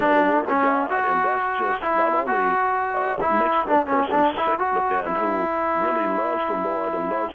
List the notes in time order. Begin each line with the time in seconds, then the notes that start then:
0.00 D4
0.48 C#4
0.89 F#4
1.81 E4
2.26 F#4
3.20 E4
3.66 D4
3.86 C#4
4.11 D4
4.36 E4
4.58 F#4
5.05 E4